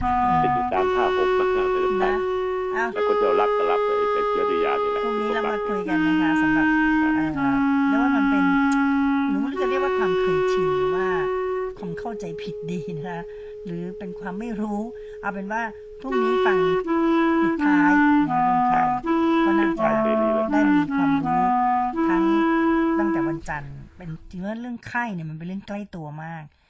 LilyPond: \new Staff \with { instrumentName = "clarinet" } { \time 4/4 \tempo 4 = 82 b4 fis'2. | gis'1 | dis'2 cis'2~ | cis'4 fis'2. |
gis'1~ | gis'2 fis'4 e'4 | d'4 b4 e'4 a4 | d'8 cis'8 b4 e'2 | }